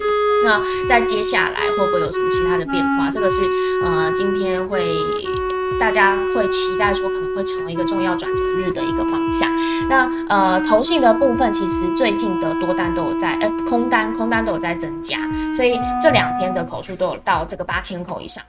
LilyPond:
\new Staff \with { instrumentName = "clarinet" } { \time 4/4 \tempo 4 = 115 gis'4 fis'2 gis'4 | fis'4 cis'4 fis'2~ | fis'4 gis'4 fis'2~ | fis'2~ fis'8. e'4 fis'16~ |
fis'8. e'2. dis'16~ | dis'8. e'2.~ e'16~ | e'1~ | e'4 dis'4 b2 | }